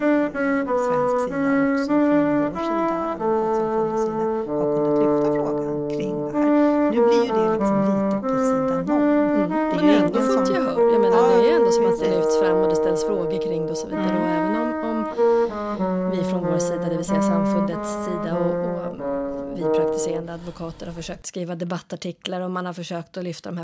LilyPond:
\new Staff \with { instrumentName = "bassoon" } { \time 4/4 \tempo 4 = 95 d'8 cis'8 b4 cis'4 d'4 | e'4 a2 d4~ | d2 d'4 ais8 a8 | g4 c'4 d'4 dis'8 d'8 |
c'4 ais2 dis4~ | dis2 dis'2 | ais8 gis8 fis4 f4 g4 | gis4 f4 cis4 dis4 | }